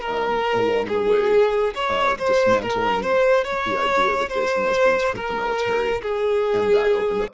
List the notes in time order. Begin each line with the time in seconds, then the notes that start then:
0.00 A#4
0.88 G#4
1.75 C#5
2.19 C5
2.61 A#4
3.02 C5
3.44 C#5
4.29 C5
5.15 A#4
6.02 G#4